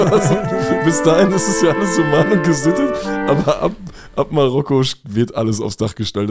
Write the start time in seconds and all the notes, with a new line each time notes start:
0.00 G#3 B3 B4 E5
0.43 A3 A4
0.49 C4
0.84 B3 D4 D5
1.10 G#4
1.29 A3 E4 A4 C5
2.14 D4 F4
2.59 D3 F#4 D5
3.00 G3 D4 G4 A#4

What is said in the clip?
Also, bis dahin ist es ja alles human und gesittet, aber ab, ab Marokko wird alles aufs Dach gestellt.